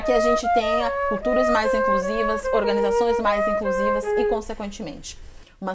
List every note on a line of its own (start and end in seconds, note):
0.00 0.40 D#5
0.42 0.60 F5
0.60 0.79 D#5
0.79 1.20 C#5
1.21 1.61 D#5
1.63 2.01 C5
2.01 2.42 C#5
2.43 2.62 C5
2.62 3.22 A#4
3.22 3.62 D#5
3.63 4.02 C5
4.02 4.42 G#4